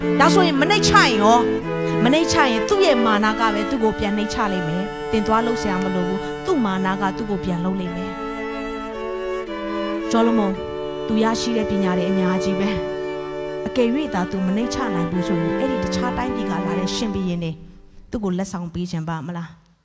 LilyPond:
<<
  \new Staff \with { instrumentName = "violin" } { \time 4/4 \tempo 4 = 111 a'4 gis'4 a'4 b'4 | c''4 d''4 e''4 fis''4~ | fis''1~ | fis''2~ fis''8 e''4.~ |
e''8 cis''4 d''4 cis''4 d''8~ | d''1~ | d''1 | c''2 b'2 | }
  \new Staff \with { instrumentName = "violin" } { \time 4/4 d'4 e'2 gis'4 | a'4 g'4 a'2~ | a'1~ | a'1~ |
a'4. b'4 a'4.~ | a'1~ | a'2. g'4 | a'2 g'2 | }
  \new Staff \with { instrumentName = "viola" } { \time 4/4 a4 b4 c'4 e'4~ | e'4 d'4 e'4 d'4~ | d'1~ | d'2~ d'8 cis'4.~ |
cis'8 fis'4 e'2 fis'8~ | fis'1~ | fis'2. d'4 | e'4 d'2. | }
  \new Staff \with { instrumentName = "cello" } { \time 4/4 f4 e4 a,4 e4 | a4 b4 cis'4 d'4~ | d'4 d2.~ | d2~ d8 a4.~ |
a4. gis4 a4 d8~ | d1~ | d2 d'8 c'8 b4 | a8 g8 fis4 g2 | }
>>